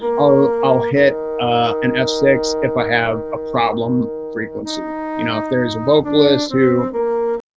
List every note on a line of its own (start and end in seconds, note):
0.00 0.92 A#3
0.94 4.64 D#3
4.64 6.02 D#4
6.03 6.49 D4
6.49 6.92 C4
6.92 7.38 A#3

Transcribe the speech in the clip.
I'll I'll hit uh, an F6 if I have a problem frequency. You know, if there's a vocalist who,